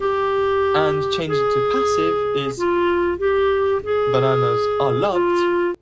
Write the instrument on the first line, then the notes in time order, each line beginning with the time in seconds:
clarinet
0.00 G4
1.26 G#4
2.57 F4
3.17 G4
3.83 G#4
5.11 F4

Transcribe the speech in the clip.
and change it to passive is bananas are loved,